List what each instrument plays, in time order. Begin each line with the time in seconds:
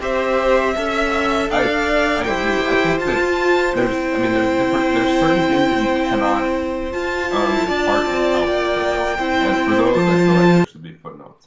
0.00 cello C4, viola G4, violin C5 E5
0.74 cello C#4, viola A4, violin E5
1.49 cello D4, violin D5 F5
2.23 cello E4, viola G4, violin C5 G5
2.99 cello F4, viola F4, violin A5
3.75 cello C4, viola E4, violin G5
6.90 viola F4, cello F4, violin A5
7.30 cello E4
7.66 cello D4, violin D5
8.06 cello C4
8.43 cello A#3, violin G5
9.18 cello C4, viola E4, violin C5
9.93 cello F3, viola F4, violin A5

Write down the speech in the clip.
I would think. Um, I I agree. I think that there's I mean there's different there's certain things that you cannot um, impart without the footnote. Mhm. And for those, I feel like there should be footnotes.